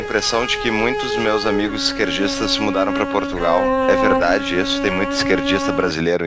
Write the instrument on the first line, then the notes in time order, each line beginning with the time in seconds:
cello
0.00 G#4
1.67 C#4
3.38 C4
4.24 C#4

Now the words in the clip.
a impressão de que muitos meus amigos esquerdistas se mudaram para Portugal. É verdade isso? Tem muito esquerdista brasileiro